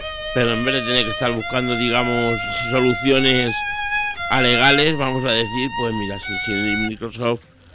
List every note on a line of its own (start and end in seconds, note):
0.00 1.38 D#5
1.39 3.12 F5
3.15 3.46 F#5
3.46 4.15 G#5
4.16 4.85 F5
4.85 6.22 A#5
6.22 6.89 F#5